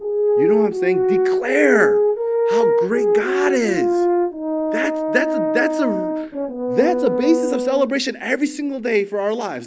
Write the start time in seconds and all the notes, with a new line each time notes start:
0.00 G#4
0.70 F#4
1.44 G#4
2.16 A#4
2.90 G#4
3.22 F#4
3.63 F4
4.31 D#4
6.32 C#4
6.48 B3